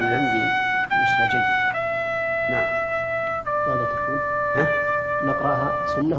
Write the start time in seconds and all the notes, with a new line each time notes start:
0.00 F#5
0.90 G5
1.29 F#5
1.73 E5
3.44 D5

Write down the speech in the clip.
اللي عندي نسخة جيدة. نعم. ماذا تقول؟ ها؟ نقرأها سنة